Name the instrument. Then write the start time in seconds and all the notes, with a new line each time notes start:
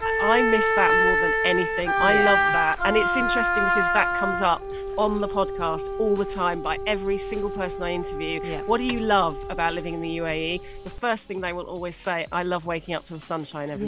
oboe
0.00 A4
1.85 G4
2.78 F4
4.58 G4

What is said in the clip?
I miss that more than anything. I Yeah. love that. And it's interesting because that comes up on the podcast all the time by every single person I interview. Yeah. What do you love about living in the UAE? The first thing they will always say, I love waking up to the sunshine every